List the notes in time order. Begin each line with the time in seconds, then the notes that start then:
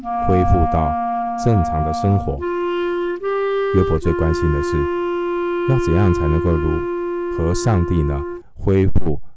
0.00 A#3
2.38 F4
3.20 G4
4.01 F4